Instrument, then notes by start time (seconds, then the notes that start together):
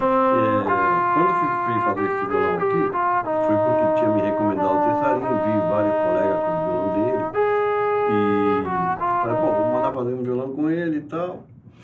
trombone
0.00 C4
0.68 F4
1.96 G4
2.29 G#4
2.58 G4
2.92 F4
3.25 D#4
4.55 D4
5.22 D#4
7.33 G#4
8.64 F#4
8.99 F4
9.28 D#4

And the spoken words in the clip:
Eh, quando fui, fazer esse violão aqui, foi porque tinha me recomendado o Tessarinho, vi vários colegas com o violão dele e falei, pô, vou mandar fazer um violão com ele e tal.